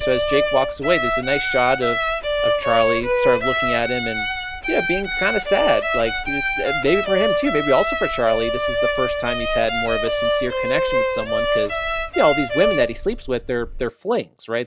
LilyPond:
\new Staff \with { instrumentName = "violin" } { \time 4/4 \tempo 4 = 149 d''2 e''4 fis''4~ | fis''8 e''4 d''4 cis''4 b'8~ | b'8 e''4 fis''2 g''8~ | g''8 fis''4 d''4 e''8 fis''8 g''8~ |
g''8 f''8 e''8 d''4 e''4.~ | e''8 d''2~ d''8 dis''4 | f''8 dis''8 d''4 c''2 | d''4 e''4 f''4 d''4 | }